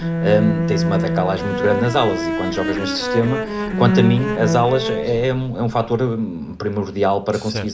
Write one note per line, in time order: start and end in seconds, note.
0.00 1.37 E3
1.37 1.84 B3
1.86 2.53 E4
2.53 2.77 D#4
2.78 2.99 C#4
2.99 3.23 B3
3.25 3.47 A3
3.47 3.70 G#3
3.72 4.18 F#3
4.18 4.39 G#3
4.39 4.62 E3
4.67 5.13 A3